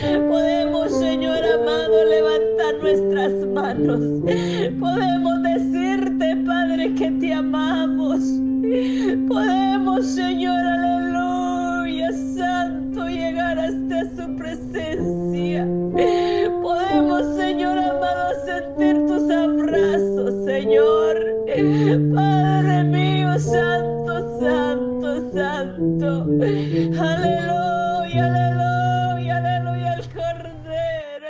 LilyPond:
\new Staff \with { instrumentName = "tuba" } { \time 4/4 \tempo 4 = 64 d'4 c'8 ais8 a4 g4 | d8 f8 c'2.~ | c'1~ | c'1 |
f4 f'4 d'4 cis'4 | d'4 g4 a4 d4~ | d4 ais4 b4 fis8 e8 | d8 e8 fis4 b,2 | }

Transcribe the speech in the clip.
Podemos, Señor amado, levantar nuestras manos. Podemos decirte, Padre, que te amamos. Podemos, Señor, aleluya, Santo, llegar hasta su presencia. Podemos, Señor amado, sentir tus abrazos, Señor. Padre mío, Santo, Santo, Santo. Aleluya, aleluya, aleluya, el Cordero,